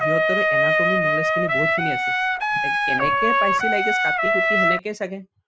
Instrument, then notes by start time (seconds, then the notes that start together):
trumpet
0.00 D#5
1.48 E5
1.78 F#5
2.40 G#5
2.99 C#5
3.59 F#5
4.18 E5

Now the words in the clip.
সিহঁতৰ এনাটমি নলেজখিনি বহুতখিনি আছিল। এই কেনেকে পাইছিল আই গেছ কাটি কুটি সেনেকে চাগে